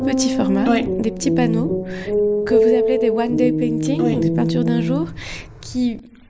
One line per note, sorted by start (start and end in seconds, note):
0.00 0.83 C4
0.85 1.22 F#3
1.22 1.64 E3
1.67 2.05 F#3
2.05 2.47 G#3
2.48 3.28 A3
3.28 4.12 D#3
4.16 4.99 E3